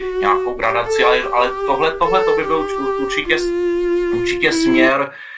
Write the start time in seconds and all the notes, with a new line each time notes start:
0.00 F#4
0.62 G4
0.85 A4
1.21 G4
2.03 A4
2.42 G4
3.25 F4
4.50 E4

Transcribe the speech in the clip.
nějakou gradaci, ale, ale tohle, tohle to by byl určitě, určitě směr.